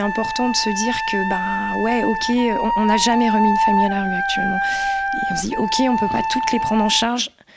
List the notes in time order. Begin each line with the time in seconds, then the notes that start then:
0.00 A5
2.36 A#5
3.11 A5
3.87 G5
5.49 A5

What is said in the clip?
important de se dire que, ben ouais, ok, on- on n'a jamais remis une famille à la rue actuellement. Et on se dit, ok, on peut pas toutes les prendre en charge,